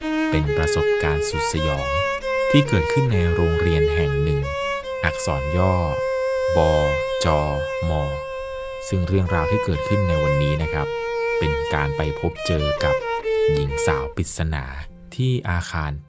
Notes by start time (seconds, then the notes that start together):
0.01 D#4
0.46 G#4
1.31 A#4
1.56 C5
1.76 C#5
2.21 C5
2.65 A#4
3.11 G#4
4.42 C#5
4.83 C5
9.26 B4
9.73 C5
10.58 A#4
12.35 D#5
12.59 D5
12.78 C5
13.00 A#4
13.23 A4
13.68 A#4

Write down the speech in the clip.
เป็นประสบการณ์สุดสยองที่เกิดขึ้นในโรงเรียนแห่งหนึ่งอักษรย่อบจมซึ่งเรื่องราวที่เกิดขึ้นในวันนี้นะครับเป็นการไปพบเจอกับหญิงสาวปริศนาที่อาคาร